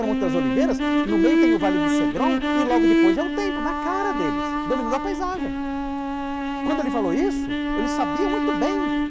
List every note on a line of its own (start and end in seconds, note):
0.01 0.79 C4
0.79 1.06 D4
1.08 1.59 E4
1.59 2.13 D4
2.16 2.41 C4
2.41 2.68 D4
2.69 3.17 E4
3.17 5.31 D4
5.37 7.49 C#4
7.49 9.09 D4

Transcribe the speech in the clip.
no Monte das Oliveiras, no meio tem o Vale do Cedron e logo depois é o templo, na cara deles, dominando a paisagem. Quando ele falou isso, ele sabia muito bem